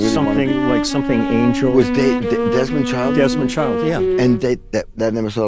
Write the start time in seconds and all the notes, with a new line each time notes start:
0.00 C#4
0.46 D4
0.88 C#4
1.80 B3
2.23 A#3
2.68 B3
3.58 A#3
3.96 F#3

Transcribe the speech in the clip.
really want to. something like something Angel, Was De- De- Desmond Child? Desmond Child. Yeah. And they that that never saw the